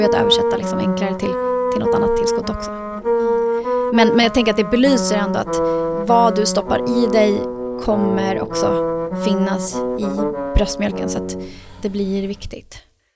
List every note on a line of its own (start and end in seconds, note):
0.00 0.60 A#3
0.60 1.19 F#3
1.19 1.80 B3
1.82 2.40 A#3
2.40 3.01 G#3
3.03 3.62 A#3
3.62 3.92 B3
3.92 4.21 A#3
4.21 4.81 G#3
4.83 5.44 F#3
5.45 6.05 E3
6.07 6.64 F#3
6.64 7.85 B2
7.85 8.46 A2
8.49 9.09 E3
9.09 9.69 F#3
9.69 9.99 B2
10.00 10.15 C#3
10.15 10.31 D3
10.31 10.89 C#3
10.89 11.49 F#2